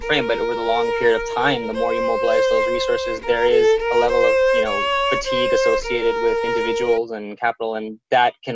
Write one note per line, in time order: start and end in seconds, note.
0.01 1.73 A#4
1.73 3.19 C5
3.22 3.50 A#4
3.50 3.79 A4
3.79 4.08 A#4
4.08 4.65 C5
4.65 5.23 C#5
5.23 5.82 C5
5.82 6.98 A#4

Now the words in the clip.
frame but over the long period of time the more you mobilize those resources there is a level of you know fatigue associated with individuals and capital and that can